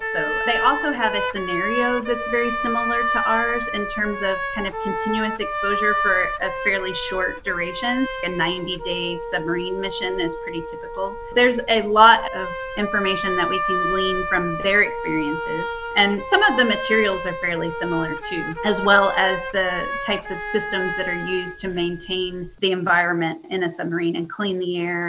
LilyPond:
\new Staff \with { instrumentName = "oboe" } { \time 4/4 \tempo 4 = 89 a'4. b'8 cis''4 d''4~ | d''2 cis''4 a'4 | d''4. c''8 b'4 c''4~ | c''4 ais'2.~ |
ais'2 c''4 d''4~ | d''2 ais'2 | c''2 ais'4 gis'8 ais'8 | c''4 cis''4 gis'2 | }